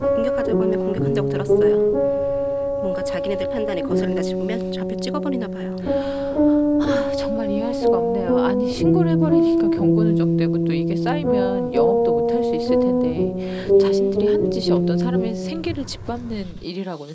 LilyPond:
\new Staff \with { instrumentName = "tuba" } { \time 4/4 \tempo 4 = 123 cis'4 fis4 cis4 gis4 | cis'1 | fis1 | cis'4 d'4 cis'2 |
ais4 b4 e4 e'4 | e2. b4 | ais2 b4 fis4 | g4 gis8 fis8 f4 fis4 | }